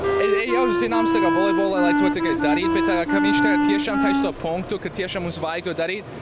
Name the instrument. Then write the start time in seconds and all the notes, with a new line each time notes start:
clarinet
0.00 G4
0.46 F4
0.88 E4
1.72 D4
2.16 E4
2.37 D4
2.59 E4
3.05 D4
3.86 C#4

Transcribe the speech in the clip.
Ir, ir jau zināms, ka volejbolā, lai to tikai darītu, bet tā, ka viņš tagad tiešām taisa to punktu, ka tiešām mums vajag to darīt.